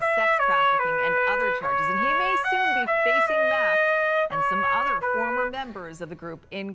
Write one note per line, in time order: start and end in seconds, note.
0.00 0.39 E5
0.39 0.79 C#5
0.79 1.61 B4
1.62 2.44 C#5
2.44 2.85 F#5
2.86 3.27 E5
3.27 4.30 D#5
4.30 5.01 C#5
5.01 5.53 B4